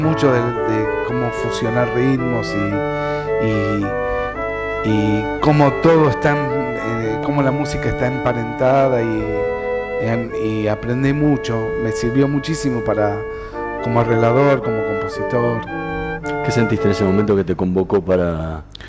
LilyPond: <<
  \new Staff \with { instrumentName = "trumpet" } { \time 4/4 \tempo 4 = 111 a'4. b'8 cis''4 d''4 | e''4 fis''4 e''4 d''4 | e''4 fis''4 e''4 d''4 | e''4 fis''2.~ |
fis''4 e''2 cis''4~ | cis''1~ | cis''4 d''8 e''8 f''4 e''4 | d''4 g''4 f''4 e''4 | }
  \new Staff \with { instrumentName = "horn" } { \time 4/4 e'4 fis'8 gis'8 a'2 | b'8 cis''8 d''4 cis''4 b'4 | a'1~ | a'1 |
b'2. a'4~ | a'1~ | a'4 f'8 g'8 a'2~ | a'4 ais'4 a'4. g'8 | }
  \new Staff \with { instrumentName = "trombone" } { \time 4/4 cis'4 d'4 e'4 fis'4 | g'4 a'4. g'8 fis'4 | e'4 d'4 cis'4 d'4~ | d'8 cis'8 d'2.~ |
d'4 b2 e'4~ | e'1~ | e'4 d'2 cis'4 | d'4 cis'4 d'4 cis'4 | }
  \new Staff \with { instrumentName = "tuba" } { \time 4/4 a,4 a4. g8 fis4 | e4 d4 a4 b4 | cis'4 d'4 a8 g8 fis4 | a4 d2 d'4 |
b4 gis2 a4~ | a1~ | a4 ais4 a8 g8 a4 | g8 f8 e4 d4 a4 | }
>>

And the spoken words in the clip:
mucho de, cómo fusionar ritmos y y cómo todo está, en, eh, cómo la música está emparentada y, em, y, aprendí mucho, me sirvió muchísimo para como arreglador, como compositor. ¿Qué sentiste en ese momento que te convocó para,